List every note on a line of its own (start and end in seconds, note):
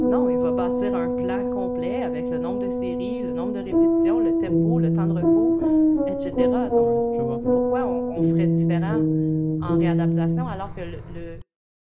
0.00 3.70 B3
3.71 4.45 E4
4.46 5.21 E3
5.22 5.59 E4
5.61 5.95 D#4
5.95 6.32 C#4
6.36 6.69 B3
6.69 7.43 A#3
7.45 8.15 B3
8.15 8.87 E3
8.87 9.61 D#3
9.68 10.42 E3